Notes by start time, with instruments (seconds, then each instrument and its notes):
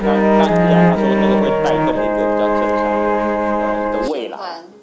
0.00 cello G3, horn D#4, flute A#4 D#5
0.46 cello F3, flute G#4
0.94 cello G3, flute A#4 C#5
1.47 cello D#3
1.94 cello G#3, flute G#4 C5